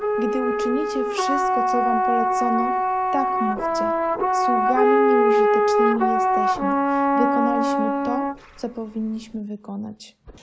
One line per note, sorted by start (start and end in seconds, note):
0.00 1.17 G#4
1.17 3.57 F#4
3.58 4.18 E4
4.19 4.76 F#4
4.76 5.96 G#4
5.99 6.57 F#4
6.57 8.37 C#4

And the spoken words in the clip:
gdy uczynicie wszystko, co wam polecono, tak mówcie. Sługami nieużytecznymi jesteśmy. Wykonaliśmy to, co powinniśmy wykonać.